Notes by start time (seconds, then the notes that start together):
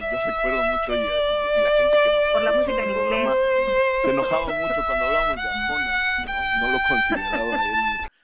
0.00 E5
0.89 D5
2.66 C5
4.48 E5
5.36 F#5
6.27 G5
7.16 A5